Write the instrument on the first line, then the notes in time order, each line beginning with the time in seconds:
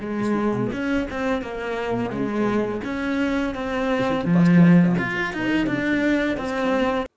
cello
0.00 G#3
0.73 C#4
1.10 C4
1.41 A#3
2.10 G#3
2.84 C#4
3.54 C4
4.24 F3
4.98 F4
5.33 D#4
5.66 D4
6.37 C4